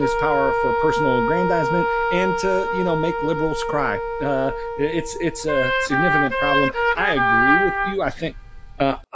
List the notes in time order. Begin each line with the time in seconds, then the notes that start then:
0.00 A#4
5.47 C5
5.89 G4
6.30 C5
6.74 A#4
6.96 G#4
7.15 G4